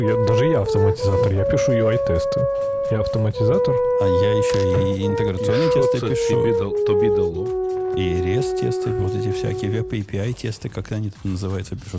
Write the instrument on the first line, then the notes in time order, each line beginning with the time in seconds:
horn
0.00 B4
0.63 A4
0.98 B4
1.35 C#5
3.33 B4
5.00 A#4
5.34 B4
6.01 A#4
6.67 G#4
7.32 F#4